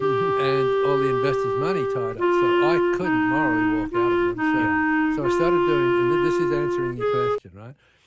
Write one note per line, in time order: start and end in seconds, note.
0.00 2.16 G4
2.18 3.00 F4
3.00 3.87 D#4
3.91 4.34 F4
4.34 5.20 D#4
5.20 6.94 F4
6.97 7.38 G#4